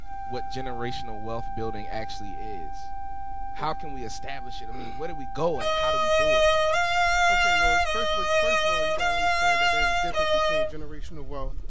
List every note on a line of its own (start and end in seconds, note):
0.00 5.60 G5
5.60 6.73 D#5
6.73 7.85 F5
7.85 8.97 D#5
8.99 10.11 F5
10.13 10.69 D#5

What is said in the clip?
what generational wealth building actually is. How can we establish it? I mean, where do we go at? How do we do it? Okay, well, first, of all- first of all, you got to understand that there's a difference between generational wealth